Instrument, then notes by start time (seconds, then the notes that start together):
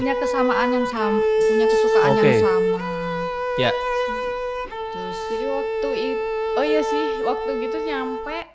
violin
0.00 B4
0.94 A4
2.80 B4
4.70 A4